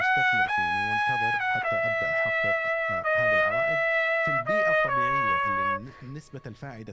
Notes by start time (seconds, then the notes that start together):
0.00 F#5
0.48 G#5
1.40 F#5
1.64 E5
3.04 D#5
3.50 E5
4.45 D#5
4.88 C#5